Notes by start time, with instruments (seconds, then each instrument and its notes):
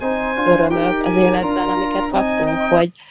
0.00 tuba C4, trombone D#4, flute C5, oboe G#5
0.35 tuba D4, trombone F4
0.69 tuba D#4, trombone G4, flute A#4, oboe G5
1.04 oboe G#5
1.41 tuba D4, trombone F4, oboe A#5
2.10 tuba C4, trombone D#4, flute D#5, oboe G#5
2.46 oboe G5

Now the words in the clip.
örömök az életben, amiket kaptunk, hogy,